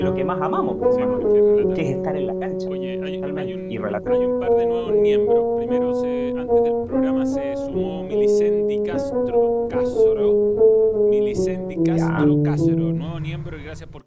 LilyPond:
\new Staff \with { instrumentName = "tuba" } { \time 4/4 \tempo 4 = 148 fis2 b4 gis4 | fis1~ | fis2 b4 ais4 | gis4 ais4 b2 |
ais4 c'4 cis'4 fis4 | gis2 cis'8 b8 ais4 | b8 a8 gis4 a4 gis4 | fis4 e4 d4 e4 | }